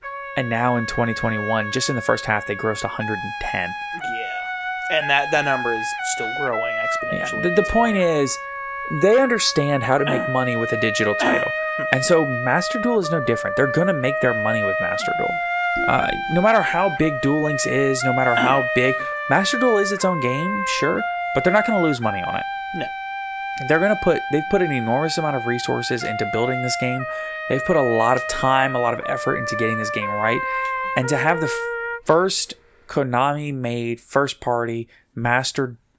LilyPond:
\new Staff \with { instrumentName = "trumpet" } { \time 4/4 \tempo 4 = 60 cis''2. gis''4 | fis''4 gis''4 fis''8 e''8 dis''4 | cis''2 dis''2~ | dis''4 d''4 dis''4 f''4 |
g''4 dis''4 f''8 dis''8 d''4 | c''4 f''4 g''2~ | g''2 f''4 dis''4~ | dis''4 d''4 c''4 ais'4 | }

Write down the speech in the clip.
and now in 2021, just in the first half they grossed 110. Yeah, and that that number is still growing Yeah. exponentially. The, the point is, they understand how to make money with a digital title, and so Master Duel is no different. They're gonna make their money with Master Duel. Uh, no matter how big Duel Links is, no matter how big Master Duel is its own game, sure, but they're not gonna lose money on it. no. They're going to put they've put an enormous amount of resources into building this game. They've put a lot of time a lot of effort into getting this game right. And to have the f- first konami made first party master